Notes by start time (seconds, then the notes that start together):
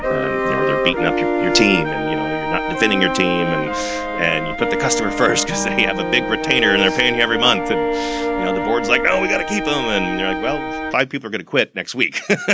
0.00 C4 G4 C5 D#5
0.92 D4 F4 A#4 F5
1.84 D#4 G5
2.73 C4 C5
3.65 G#3 F5
4.57 A#3 D4 A#4
5.03 G#3
5.47 G3 D#4 G5
5.94 F3
6.37 D#3
7.27 A#3 D4 F5
9.10 D#4 G5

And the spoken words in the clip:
And you know they're beating up your, your team? And you know you're not defending your team. And and you put the customer first because they have a big retainer and they're paying you every month. And you know the board's like no we got to keep them and they're like well five people are going to quit next week